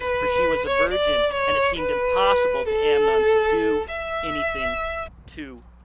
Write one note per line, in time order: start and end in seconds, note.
0.00 0.65 B4
0.65 0.87 C#5
0.90 1.31 D5
1.31 1.75 C#5
1.76 2.65 B4
2.65 3.86 A4
3.87 5.08 E5